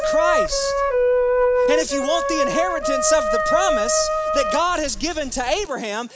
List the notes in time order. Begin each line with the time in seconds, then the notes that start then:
0.00 D#5
0.50 C#5
0.90 B4
1.88 C#5
2.80 D#5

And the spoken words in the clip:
Christ. And if you want the inheritance of the promise that God has given to Abraham,